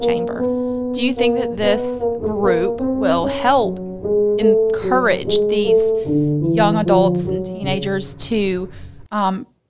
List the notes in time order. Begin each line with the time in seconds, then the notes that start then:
0.00 A#3
0.38 B3
1.17 A#3
1.62 B3
1.99 A#3
2.21 G#3
2.43 A#3
2.79 C4
3.22 C#4
3.62 F#3
4.03 G#3
4.40 A3
4.82 F#3
5.26 G#3
5.64 A3
6.05 D3
6.41 E3
6.85 F3
7.25 F#3
7.63 C#3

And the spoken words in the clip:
Chamber. Do you think that this group will help encourage these young adults and teenagers to um,